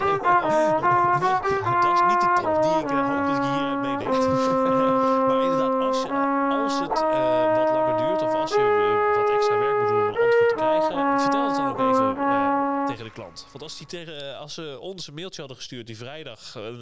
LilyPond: \new Staff \with { instrumentName = "trombone" } { \time 4/4 \tempo 4 = 148 g'8 f'8 dis'4 f'4 fis'8 g'8 | f'2 dis'4 cis'4~ | cis'2 c'2~ | c'2. cis'4~ |
cis'4 dis'2.~ | dis'4 gis'2.~ | gis'4 ais'4 dis'4 cis'4~ | cis'4 c'4 cis'2 | }